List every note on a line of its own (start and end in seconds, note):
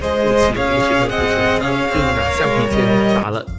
0.00 0.55 G#3
0.00 2.15 G#4
0.00 0.54 C5
0.00 0.55 D#5
0.54 1.09 C#4
0.54 1.08 C#5
0.54 1.08 F5
1.08 1.63 C4
1.08 1.63 D#5
1.08 1.60 F#5
1.60 1.89 C#4
1.60 3.23 C#5
1.60 2.67 F5
1.89 2.15 C4
2.15 2.42 A#3
2.15 3.22 A#4
2.42 2.68 G#3
2.68 3.22 G3
2.68 3.23 D#5